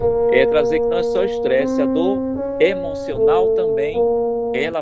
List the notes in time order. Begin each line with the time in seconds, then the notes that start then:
0.00 A#3
1.58 C4
2.35 C#4
3.14 A3
3.93 A#3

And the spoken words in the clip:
é, trazer que não é só estresse, a dor emocional também ela